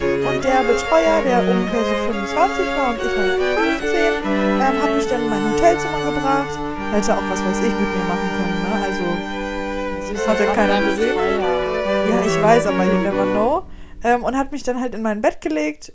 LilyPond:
<<
  \new Staff \with { instrumentName = "violin" } { \time 4/4 \tempo 4 = 142 cis''8 dis''8 f''2 dis''4~ | dis''4 f''2 fis''4 | g''4 fis''4 e''2 | fis''1 |
g''1~ | g''1 | fis''4 g''4 fis''8 e''8 d''4~ | d''4 e''8 d''8 cis''4 b'4 | }
  \new Staff \with { instrumentName = "violin" } { \time 4/4 gis'4 cis''2. | c''4 cis''2. | d''8 e''8 a'4 b'4 a'4~ | a'1 |
ais'1~ | ais'2 b'2 | c''4 b'4 a'4 b'4~ | b'4 cis''8 b'8 ais'4 fis'4 | }
  \new Staff \with { instrumentName = "viola" } { \time 4/4 f'8 fis'8 gis'4 ais'2 | gis'2. fis'4~ | fis'8 e'8 d'2 cis'4 | d'1~ |
d'1~ | d'1 | a'4 d'8 e'8 fis'2 | g'2 cis'8 d'16 e'16 d'4 | }
  \new Staff \with { instrumentName = "cello" } { \time 4/4 cis4 cis'8 c'8 ais8 gis8 fis4 | gis4 cis'2 ais4 | b8 cis'8 d'4 g4 a4 | d1 |
g1~ | g1 | a4 b8 cis'8 d'8 cis'8 b8 a8 | g8 fis8 e4 fis4 b,4 | }
>>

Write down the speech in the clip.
und der Betreuer, der ungefähr so 25 war und ich halt 15, ähm, hat mich dann in mein Hotelzimmer gebracht. Hätte auch, was weiß ich, mit mir machen können, ne? Also ja, süß, hat ja keiner gesehen. Betreuer. Ja, ich weiß, aber you never know. Ähm, und hat mich dann halt in mein Bett gelegt.